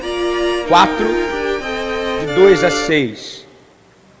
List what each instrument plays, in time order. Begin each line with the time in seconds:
0.00 cello A#3, viola F4, violin D5 A#5
0.64 viola D#4, violin A#4 G5
0.97 cello D#4, viola F4
1.30 cello D4, viola G4
1.60 cello C4, viola A4, violin D#5
2.24 cello D4, violin D5 F5